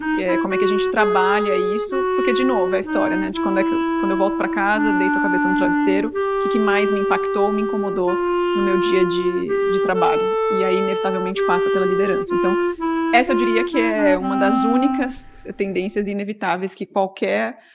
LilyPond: \new Staff \with { instrumentName = "clarinet" } { \time 4/4 \tempo 4 = 127 dis'8 e'8 fis'4 gis'2 | fis'2 dis'4 e'4~ | e'2 d'2~ | d'4 g'2.~ |
g'4 f'2. | g'4 a'2. | g'2 f'4 e'4 | f'4 e'8 d'8 c'2 | }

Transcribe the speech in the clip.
é, como é que a gente trabalha isso, porque, de novo, é a história, né, de quando, é que, quando eu volto para casa, deito a cabeça no travesseiro, o que, que mais me impactou, me incomodou no meu dia de, de trabalho. E aí, inevitavelmente, passa pela liderança. Então, essa eu diria que é uma das únicas tendências inevitáveis que qualquer